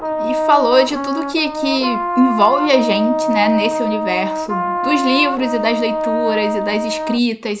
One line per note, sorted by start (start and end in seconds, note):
0.00 0.90 D#4
0.92 1.36 C#4
1.36 1.80 D#4
1.82 2.70 F4
2.70 4.49 D#4
4.49 5.38 F4
5.39 7.18 D#4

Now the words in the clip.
E falou de tudo que, que envolve a gente, né, nesse universo dos livros e das leituras e das escritas